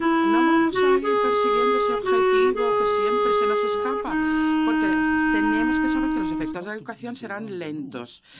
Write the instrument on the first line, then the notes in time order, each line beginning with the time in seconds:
clarinet
0.00 E4
0.72 F#4
1.02 G#4
2.02 F#4
2.53 G#4
4.06 D#4